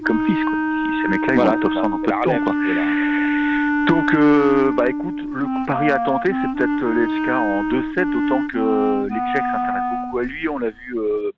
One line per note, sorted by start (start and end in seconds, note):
0.00 2.26 D#4
2.26 5.38 D4
5.38 5.67 C4
5.68 6.25 A#3
6.25 6.53 C4
6.53 6.81 D4
6.81 7.93 D#4
7.93 8.50 D4
8.50 9.07 C4
9.07 10.20 B3